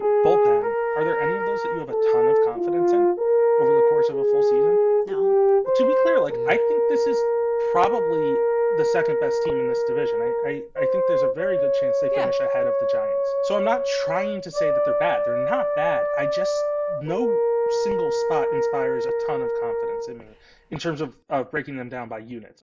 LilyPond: \new Staff \with { instrumentName = "horn" } { \time 4/4 \tempo 4 = 95 gis'4 ais'2 a'4 | f'4 ais'4. gis'4. | g'4 c''4 ais'2~ | ais'1~ |
ais'4 c''4 cis''2~ | cis''2. d''4~ | d''2. ais'4~ | ais'1 | }